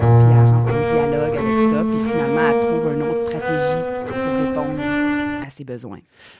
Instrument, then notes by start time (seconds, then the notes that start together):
double bass
0.00 A#2
0.69 A#3
1.39 A3
2.06 A#3
3.40 B3
4.10 C4
4.77 D4